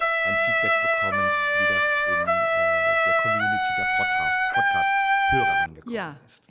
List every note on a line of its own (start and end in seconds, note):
0.00 1.11 E5
1.11 2.24 D5
2.26 3.39 E5
3.39 4.52 F#5
4.53 5.66 G5